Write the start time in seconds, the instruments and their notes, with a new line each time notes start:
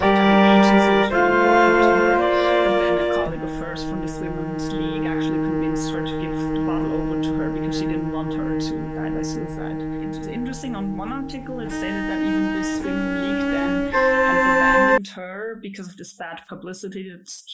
0.00 cello G3, saxophone G4, flute A#4, clarinet D5
1.09 cello A3, saxophone F4, flute C5, clarinet F5
2.16 cello A#3, clarinet D5
2.70 flute A#4
3.27 cello D#3, saxophone D#4, clarinet G5
11.70 cello D#4
12.83 cello C#4
13.91 cello C4, flute C5, clarinet A5